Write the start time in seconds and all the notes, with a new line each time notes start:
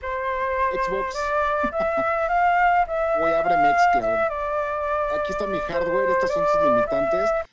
0.02 C5
1.14 D5
1.71 E5
2.28 F5
2.87 E5
3.43 F5
4.01 E5
4.29 D5
5.72 C5
6.29 D5
6.86 E5